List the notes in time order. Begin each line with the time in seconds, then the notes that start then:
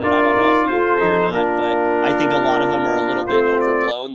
0.00 D4 F4 A#4 D5
0.36 D#4
0.67 F4 A4 C5
0.99 F3 D#4
1.30 A#3 D4 F4 A#4
3.26 A3 C4 C5
3.60 D5